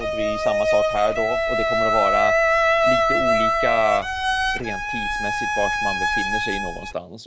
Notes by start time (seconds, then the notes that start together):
0.00 D#5
1.15 E5
4.01 F#5
4.64 G#5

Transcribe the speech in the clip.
Det blir samma sak här då och det kommer att vara lite olika rent tidsmässigt vart man befinner sig någonstans.